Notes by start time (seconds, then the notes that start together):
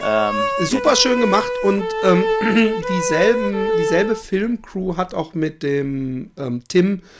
0.00 C#5
0.72 B4
1.78 A4
2.82 B4
3.52 A4